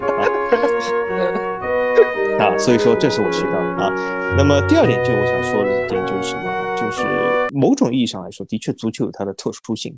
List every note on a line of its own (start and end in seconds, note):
0.00 0.54 C#4
0.00 1.07 F4
0.00 0.52 G#4
0.00 1.60 C#5
0.54 1.07 A#3
0.54 1.61 A#4
1.07 1.61 F#3
1.07 2.13 F#4
1.60 2.15 B3
1.60 2.14 B4
1.60 2.39 D#5
2.13 2.68 G3
2.13 3.20 D#4
2.13 2.67 A#4
2.39 2.66 C#5
2.67 2.94 G#3
2.67 3.74 G#4
2.67 3.76 B4
2.94 3.21 F#3
3.21 3.75 F3
3.21 4.80 C#4
3.76 4.29 F#3
3.76 6.41 F#4
3.76 4.83 A#4
4.29 4.82 F#2
4.80 5.36 B2
4.80 5.87 B3
4.80 5.63 D#5
5.37 5.88 B3
5.63 5.90 E5
5.88 6.41 A#3
5.88 6.45 C#4
5.88 6.97 F#5
6.41 6.94 F#3
6.41 7.49 F#4
6.41 6.95 A#4
6.95 7.49 B3
6.95 7.49 B4
6.95 7.49 D5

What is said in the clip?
啊，啊，所以说这是我学到的啊。那么第二点就我想说的一点就是什么？就是某种意义上来说，的确足球有它的特殊性。